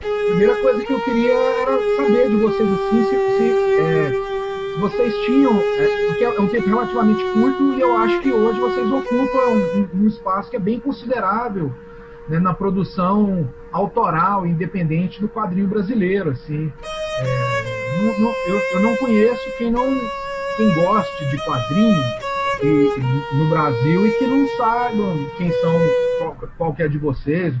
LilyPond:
\new Staff \with { instrumentName = "violin" } { \time 4/4 \tempo 4 = 73 gis'4 ais'4 gis'4 g'4~ | g'2 gis'2 | fis'4. f'8 fis'4 b'4 | ais'1~ |
ais'1~ | ais'8 dis''8 cis''8 c''2~ c''8 | cis''2 dis''4 cis''8 gis'8 | ais'2. b'4 | }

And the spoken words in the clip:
Primeira coisa que eu queria era saber de vocês assim, se, se, é, se vocês tinham, é, porque é um tempo relativamente curto e eu acho que hoje vocês ocupam um, um espaço que é bem considerável né, na produção autoral, independente do quadrinho brasileiro, assim. É, não- não- eu, eu não conheço quem não quem goste de quadrinho e, no Brasil e que não saibam quem são qual, qual que é de vocês, o